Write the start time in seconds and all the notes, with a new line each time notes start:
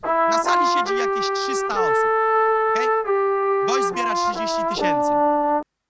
0.04 E4
0.45 F4
0.85 G4
1.75 A4
3.05 G4
3.92 F4
4.34 E4
4.79 D4